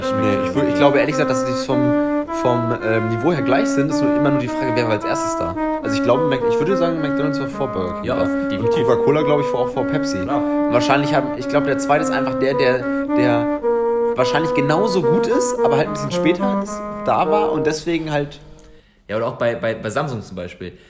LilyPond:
\new Staff \with { instrumentName = "bassoon" } { \time 4/4 \tempo 4 = 108 c'4 d'4 c'4 d'4 | e'4 f'4 cis'4 d'4 | dis'4 e'4 dis'8 cis'8 b8 ais8 | c'8 cis'4 gis4 cis'4 ais8~ |
ais8 b4 cis'4 d'4.~ | d'8 cis'4 c'4 b8 cis'8 d'8~ | d'8 ais4 b4. ais8 b8 | ais8 gis8 f8 g8 gis4 dis4 | }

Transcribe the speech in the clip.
kein, schmeckt. Nee, ich, ich glaube ehrlich gesagt, dass die vom, vom ähm, Niveau her gleich sind. Ist nur immer nur die Frage, wer war als erstes da. Also ich glaube, ich würde sagen, McDonald's war vor Burger King Ja, da. Und. Coca-Cola, glaube ich, war auch vor Pepsi. Klar. Und wahrscheinlich haben, ich glaube, der zweite ist einfach der, der, der wahrscheinlich genauso gut ist, aber halt ein bisschen später ist, da war und deswegen halt. Ja, oder auch bei, bei, bei Samsung zum Beispiel.